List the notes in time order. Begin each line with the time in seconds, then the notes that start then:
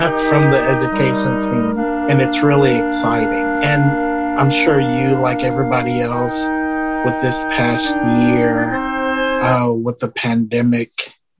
0.00 D#3 D#4 G4 D#5
0.88 G3 A#4
1.73 A#3 D4 F5
6.08 D#4 G5
7.83 D4
8.69 C4 C5
9.12 G#5